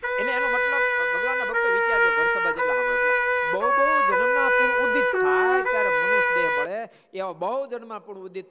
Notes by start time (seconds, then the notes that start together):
0.02 B4
1.53 A#4
2.57 B4
3.60 C#5
4.11 B4
5.13 F#4
5.65 B4